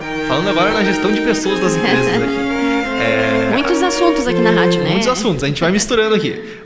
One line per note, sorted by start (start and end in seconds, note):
0.00 0.71 D#3
0.00 2.14 D#4
0.00 1.41 A#4
0.00 1.41 G5
0.73 1.44 D#4
1.43 2.13 C4
1.43 2.48 G#4
1.43 2.14 G#5
2.13 2.84 C#4
2.13 2.82 C#4
2.13 3.55 F5
2.48 2.83 A#4
2.82 3.55 A3
2.82 3.53 C4
2.82 3.54 C5
3.54 4.25 A#3
3.54 3.89 C#4
3.54 4.26 A#4
3.54 4.26 C#5
3.91 4.24 D#4
4.24 4.97 F3
4.24 4.94 F4
4.24 4.97 A4
4.24 4.98 C5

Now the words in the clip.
Falando agora na gestão de pessoas das empresas aqui. É, muitos assuntos aqui na rádio, né? Muitos assuntos, a gente vai misturando aqui.